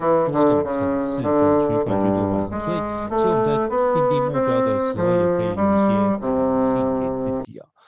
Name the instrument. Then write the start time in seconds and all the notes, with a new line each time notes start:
bassoon
0.00 E3
0.33 D3
0.63 C#3
1.22 D3
1.86 G2
2.50 G#3
3.09 A3
3.69 B3
4.32 C4
4.96 F3
5.55 G3
6.21 C3